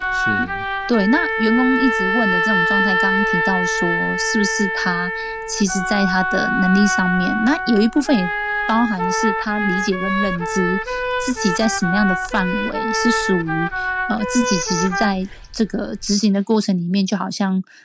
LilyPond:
\new Staff \with { instrumentName = "oboe" } { \time 4/4 \tempo 4 = 127 fis'4 g'4 a'2~ | a'1~ | a'1 | fis'1~ |
fis'4 gis'2 a'4 | gis'4 cis''4 a'4 b'4 | a'8 g'8 fis'4 b'4 a'4~ | a'8 g'8 fis'4 b'4 a'8 g'8 | }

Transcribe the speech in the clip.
是，对，那员工一直问的这种状态，刚刚提到说，是不是他其实在他的能力上面，那有一部分也包含是他理解跟认知自己在什么样的范围是属于呃自己，其实在这个执行的过程里面，就好像